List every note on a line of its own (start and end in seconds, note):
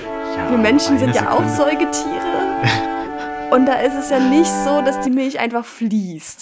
0.00 1.04 C#4
0.00 1.02 E4
0.00 4.07 A4
0.00 1.04 E5
1.03 2.03 D4
1.03 2.05 D4
1.03 2.03 F#5
2.03 3.08 C#4
2.03 3.04 E4
2.03 3.05 G5
3.05 5.07 D4
3.05 4.07 D4
3.05 4.07 F#5
4.07 5.07 G3
4.07 5.07 B4
4.07 5.07 G5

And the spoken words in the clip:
ja, wir Menschen sind ja Sekunde. auch Säugetiere. Und da ist es ja nicht so, dass die Milch einfach fließt.